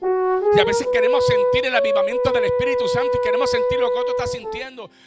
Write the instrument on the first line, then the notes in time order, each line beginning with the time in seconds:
horn
0.02 F#4
0.41 G#4
0.61 A#4
0.83 B4
1.71 C#5
2.10 B4
4.42 A4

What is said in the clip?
Y a veces queremos sentir el avivamiento del Espíritu Santo y queremos sentir lo que otro está sintiendo,